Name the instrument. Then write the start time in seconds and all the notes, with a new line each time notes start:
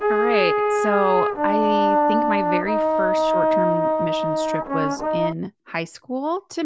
trombone
0.00 G#4
1.34 D4
2.65 D#4
4.65 C#4
5.00 D#4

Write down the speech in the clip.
All right. So I think my very first short term missions trip was in high school to